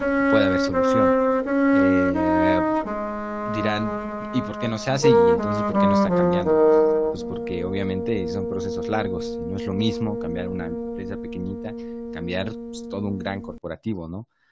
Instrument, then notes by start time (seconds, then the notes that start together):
bassoon
0.00 C#4
0.72 C4
1.44 C#4
2.13 D#4
2.84 G#3
5.01 A#3
5.36 G#3
5.72 G3
6.08 F3
6.43 D#3
7.14 A#3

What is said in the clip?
y puede haber solución. Eh, dirán, ¿y por qué no se hace? Y entonces, ¿por qué no está cambiando? Pues porque obviamente son procesos largos y no es lo mismo cambiar una empresa pequeñita, cambiar pues, todo un gran corporativo, ¿no?